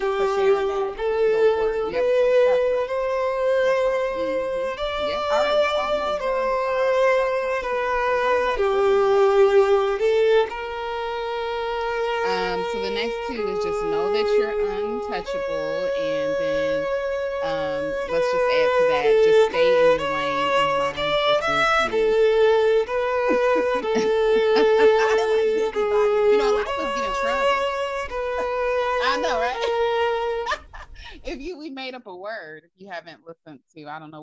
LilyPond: \new Staff \with { instrumentName = "violin" } { \time 4/4 \tempo 4 = 63 g'4 a'4 b'4 c''4~ | c''4 d''4. c''4. | b'4 g'4. a'8 ais'4~ | ais'2 gis'2 |
cis''2. b'4 | a'8 b'8 cis''4 d''8 e''8 a'4 | b'4 a'2 gis'4 | cis''4. b'4. ais'4 | }